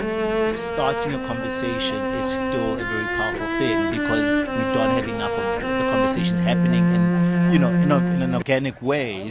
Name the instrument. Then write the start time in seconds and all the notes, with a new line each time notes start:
cello
0.00 A3
0.54 A#3
1.11 C4
2.79 F4
3.38 E4
3.94 D4
4.46 C4
5.04 A#3
5.62 C4
6.15 F3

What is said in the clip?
starting a conversation is still a very powerful thing because we don't have enough of the conversations happening in, you know, in, a, in an organic way.